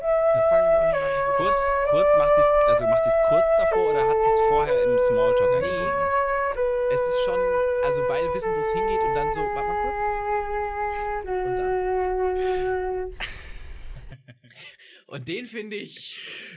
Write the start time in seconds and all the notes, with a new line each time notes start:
0.00 E5
0.92 C#5
1.85 D5
2.80 E5
3.72 A4
4.66 B4
5.60 C#5
6.55 B4
8.41 A4
9.35 G#4
11.23 F#4